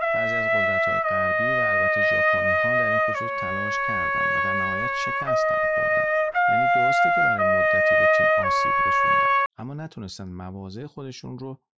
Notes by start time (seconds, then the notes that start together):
0.00 E5
1.03 D#5
3.14 C#5
5.26 D#5
6.33 F5
7.38 D#5
8.43 C#5